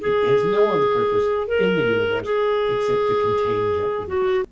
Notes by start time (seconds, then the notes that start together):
0.00 G#4
1.47 A#4
2.24 G#4
4.07 F#4